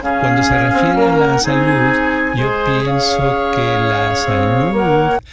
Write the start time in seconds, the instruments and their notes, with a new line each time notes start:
0.00 bassoon C#3, clarinet C#4, oboe G#4, flute F5
0.48 bassoon C#4
0.73 bassoon C4
0.95 bassoon A#3, oboe A#4
1.19 flute F#5
1.41 bassoon C4, clarinet D#4, oboe G#4, flute G#5
2.36 bassoon G#3, clarinet G#4, oboe C5
2.83 bassoon C#4, oboe C#5, flute F5
4.24 bassoon C4
4.72 bassoon A#3, clarinet A#4, flute F#5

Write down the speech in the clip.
cuando se refiere a la salud, yo pienso que la salud